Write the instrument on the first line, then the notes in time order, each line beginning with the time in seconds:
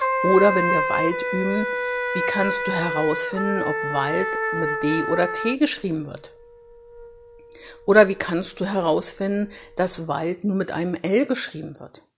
trumpet
0.00 C5
1.11 B4
3.35 A4
5.56 A#4